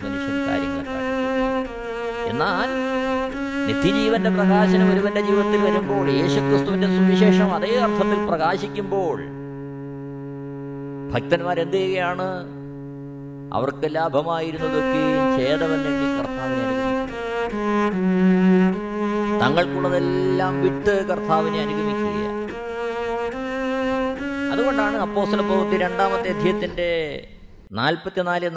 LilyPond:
\new Staff \with { instrumentName = "cello" } { \time 4/4 \tempo 4 = 72 cis'4 c'4 ais4 c'4 | cis'4 fis4 gis4 cis4 | fis4 gis4 cis2~ | cis1~ |
cis4. c'4 cis'4 c'8~ | c'8 ais8 gis8 fis4 gis4 cis8~ | cis4 gis2 ais4 | c'4 cis'4 gis4 ais8 gis8 | }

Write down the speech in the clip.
മനുഷ്യൻ കാര്യങ്ങളെ കാട്ടിക്കൂട്ടുകയാണ്? എന്നാൽ നിത്യജീവന്റെ പ്രകാശനം ഒരുവന്റെ ജീവിതത്തിൽ വരുമ്പോൾ യേശുക്രിസ്തുവിന്റെ സുവിശേഷം അതേ അർത്ഥത്തിൽ പ്രകാശിക്കുമ്പോൾ ഭക്തന്മാരെന്ത് ചെയ്യുകയാണ്? അവർക്ക് ലാഭമായിരുന്നതൊക്കെയും ഛേദമെന്നെണ്ണി കർത്താവിനെ അനുഗമിക്കുകയാണ്. തങ്ങൾക്കുള്ളതെല്ലാം വിട്ട് കർത്താവിനെ അനുഗമിക്കുകയാണ്. അതുകൊണ്ടാണ് അപ്പോസ്തല പ്രവൃത്തി രണ്ടാമത്തെ അധ്യയത്തിന്റെ നാൽപ്പത്തിനാല്